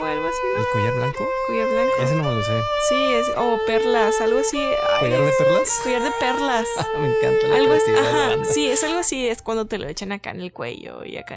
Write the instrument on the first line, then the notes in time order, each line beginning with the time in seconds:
violin
0.00 B4
1.14 C5
2.22 D5
3.39 A4
4.53 D5
5.09 C5
5.68 A#4
6.80 A4